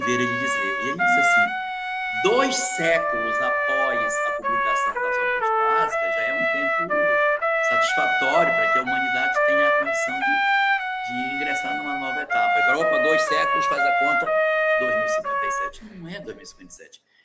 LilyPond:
\new Staff \with { instrumentName = "trumpet" } { \time 4/4 \tempo 4 = 122 cis''2 f''4 fis''4~ | fis''2 d''2~ | d''4 cis''4 b'4 a'4 | e''2 d''4 e''4 |
fis''4 e''4 fis''4 d''4 | e''8 fis''16 g''4~ g''16 fis''2~ | fis''4 f''4 dis''4 cis''4 | f''4 dis''2 cis''4 | }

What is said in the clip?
ver ele dizer. E ele diz assim: dois séculos após a publicação das obras básicas, já é um tempo satisfatório para que a humanidade tenha a condição de, de ingressar numa nova etapa. Agora, opa, dois séculos, faz a conta, 2057. Não é 2057.